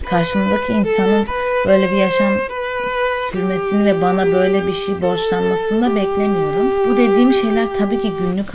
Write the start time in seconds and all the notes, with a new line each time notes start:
0.03 B4
0.83 A4
1.27 B4
1.67 C5
2.48 B4
3.34 G4
5.02 A4
5.83 G4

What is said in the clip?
karşımdaki insanın böyle bir yaşam sürmesini ve bana böyle bir şey borçlanmasını da beklemiyorum. Bu dediğim şeyler tabii ki günlük